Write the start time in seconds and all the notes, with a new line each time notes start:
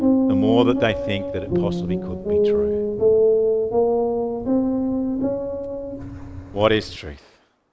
0.00 C4
0.74 C#4
1.50 F3
1.87 F#3
2.24 G#3
2.98 A3
3.71 A#3
4.45 C4
5.21 C#4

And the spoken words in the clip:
the more that they think that it possibly could be true. What is truth?